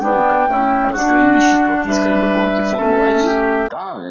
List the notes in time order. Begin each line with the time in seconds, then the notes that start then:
0.00 B3 D4 G5
0.46 A3 C#4 E4
0.92 D4 F#4 F#5
1.86 G3 B4 E5
2.76 A3 C#4 A4
3.25 G4